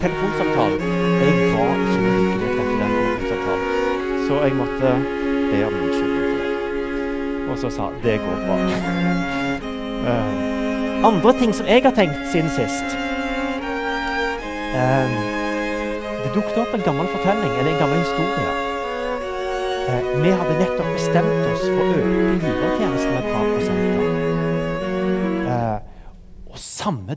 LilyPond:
<<
  \new Staff \with { instrumentName = "violin" } { \time 4/4 \tempo 4 = 75 ais'4 cis''4 ais'4 b'4 | ais'4 gis'2.~ | gis'2 dis''4 f''4 | dis''2. f''4~ |
f''4 g''4 gis''2 | dis''4 f''2. | fis''4 dis''4 cis''2 | dis''2 cis''2 | }
  \new Staff \with { instrumentName = "violin" } { \time 4/4 fis'4 gis'4. fis'4 f'8 | fis'2 f'2~ | f'2 gis'2~ | gis'1~ |
gis'4 ais'4 c''2~ | c''4 cis''2.~ | cis''4 b'2 ais'8 gis'8 | fis'4 gis'2 fis'8 e'8 | }
  \new Staff \with { instrumentName = "viola" } { \time 4/4 dis'4 cis'2 b4 | cis'1~ | cis'2 c'4 cis'4 | c'2. cis'4~ |
cis'2 dis'2 | gis'1 | fis'2 gis'4 fis'8 e'8 | dis'8 cis'8 b2 ais4 | }
  \new Staff \with { instrumentName = "cello" } { \time 4/4 dis4 f4 fis4 gis4 | ais8 b8 cis'2.~ | cis'2 gis8 fis8 f8 cis8 | gis2. cis'4 |
c'4 ais4 gis2~ | gis4 cis'2~ cis'8 b8 | ais4 b4 e4 fis4 | b8 ais8 gis8 fis8 e4 fis4 | }
>>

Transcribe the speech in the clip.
telefonsamtalen. Og jeg var ikke noe hyggelig å treffe i den telefonsamtalen. Så jeg måtte be om unnskyldning for det. Og så sa det går bra. uh, andre ting som jeg har tenkt siden sist uh, det dukket opp en gammel fortelling, eller en gammel historie. Eh, vi hadde nettopp bestemt oss for å øke givertjenesten med et par prosenter. Eh, og samme